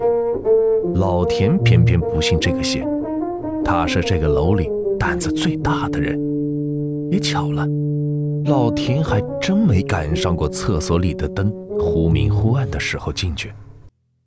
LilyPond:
\new Staff \with { instrumentName = "tuba" } { \time 4/4 \tempo 4 = 149 ais4 a4 f4 ais4 | ais,4 ais4 c'4 d'8 dis'8 | f'8 dis'8 d'8 c'8 ais8 a8 ais8 gis8 | g8 f8 dis4 d2~ |
d1~ | d4 d'4 cis'8 b8 cis'4 | cis4 fis2.~ | fis4 gis4 gis,4 cis4 | }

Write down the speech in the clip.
老田偏偏不信这个邪，他是这个楼里胆子最大的人，也巧了。老田还真没赶上过厕所里的灯忽明忽暗的时候进去。